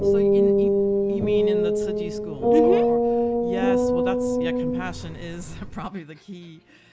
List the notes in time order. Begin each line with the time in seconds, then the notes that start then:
0.00 G3
1.21 G#3
2.41 A#3
3.60 B3